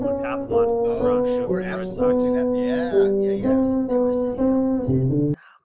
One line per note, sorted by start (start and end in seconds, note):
0.00 0.48 C#4
0.50 0.99 A#3
0.99 1.47 B3
1.47 1.96 F#3
1.98 2.91 B3
2.91 3.39 G3
3.43 3.88 C4
3.88 4.36 B3
4.37 4.86 C4
4.86 5.09 C3
5.09 5.33 D3